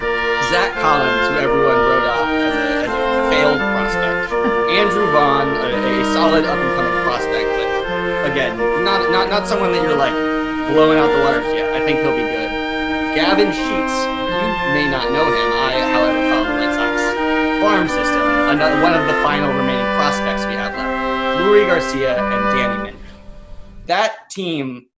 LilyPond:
<<
  \new Staff \with { instrumentName = "oboe" } { \time 4/4 \tempo 4 = 84 d''4 f''4 d''4 g''4 | f''2 d''2 | dis''4 d''4 c''2 | d''4 dis''2 f''4 |
g''1 | a''4 ais''4 a''8 g''8 f''4 | g''4. f''8 dis''4 d''4~ | d''4 e''2 d''4 | }
  \new Staff \with { instrumentName = "oboe" } { \time 4/4 ais'4 c''4 ais'2 | c''8 ais'8 a'4 ais'2~ | ais'2. a'4 | ais'1~ |
ais'2. c''4~ | c''4 d''4 c''4. ais'8~ | ais'4 d''4 g'8 a'8 b'4~ | b'4 c''2 b'4 | }
  \new Staff \with { instrumentName = "cello" } { \time 4/4 f'2. dis'8 d'8 | c'4 f'2. | dis'4 f'4 g'4 f'4~ | f'4 ais4 dis'4. d'8 |
dis'1 | f'2 dis'4 f'4 | dis'4 d'4 dis'8 f'8 g'4~ | g'1 | }
  \new Staff \with { instrumentName = "bassoon" } { \time 4/4 ais4 a4 ais4 dis4 | a4 g8 f8 ais4 a4 | g4 f4 dis4 f4 | ais4 fis8 f8 dis4 ais4 |
dis2 dis'8 d'8 c'4 | f4 ais4 c'4 d'4 | dis'4 b4 c'4 g4~ | g4 c'2 g4 | }
>>